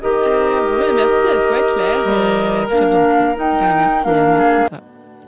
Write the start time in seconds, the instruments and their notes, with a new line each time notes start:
0.00 bassoon D#3, clarinet G4, oboe A#4, flute D#5
2.04 bassoon G3
2.68 bassoon A#3, clarinet D4, flute F5
3.35 clarinet D#4, bassoon D#4, flute G5
4.02 bassoon A#3, clarinet D4, flute F5
4.36 oboe G#4